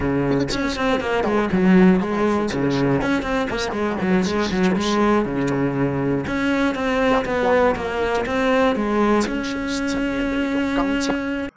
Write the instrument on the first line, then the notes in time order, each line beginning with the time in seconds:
cello
0.00 C#3
0.51 C#4
0.76 C4
1.00 A#3
1.24 G#3
1.52 F#3
2.00 G#3
2.52 C#3
3.01 C#4
3.22 C4
3.50 A#3
3.72 G#3
4.00 F#3
4.25 G#3
4.51 F#3
4.75 G#3
5.25 C#3
6.26 C#4
6.74 C4
7.25 B3
7.75 A#3
8.26 C4
8.75 G#3
9.26 C#4